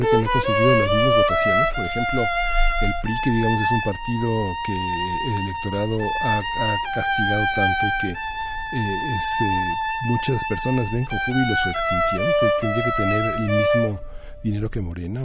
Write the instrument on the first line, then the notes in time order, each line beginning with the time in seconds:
violin
0.02 A4
0.25 B4
0.44 C#5
0.86 D5
1.28 E5
1.73 F5
3.04 A5
3.91 A#5
5.98 A5
6.41 A#5
6.84 G5
8.14 A5
11.09 G5
11.31 F#5
11.74 E5
12.17 D5
12.61 E5
13.47 D5